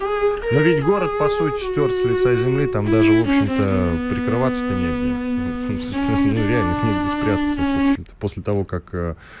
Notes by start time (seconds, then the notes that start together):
0.00 G#4
0.42 A#4
0.81 G#4
1.61 F#4
2.86 E4
3.24 C#4
3.47 C4
3.68 B3
5.92 C#4
6.36 D4
7.57 C#4